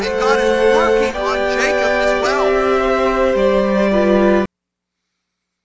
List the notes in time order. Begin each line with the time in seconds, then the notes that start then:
0.00 A3 A4 C5 F#5
1.12 B3 G4 D5 G5
2.24 C4 E5
2.79 C5
3.34 G3 D5
3.91 F4 B4